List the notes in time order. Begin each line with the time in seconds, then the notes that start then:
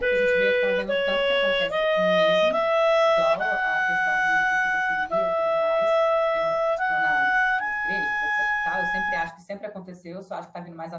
0.01 B4
0.88 C#5
1.70 D#5
2.52 E5
3.38 F#5
5.10 E5
6.78 F#5
7.59 G#5